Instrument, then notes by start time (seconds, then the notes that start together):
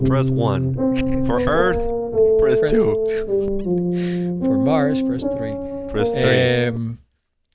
tuba
0.00 C3
0.77 C4
1.33 B3
1.54 A#3
2.13 A3
3.27 G3
3.64 F3
4.41 C4
5.21 C#4
5.98 A#3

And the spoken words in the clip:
Press 1. For Earth, press press- 2. For Mars, press 3. Press 3. Em,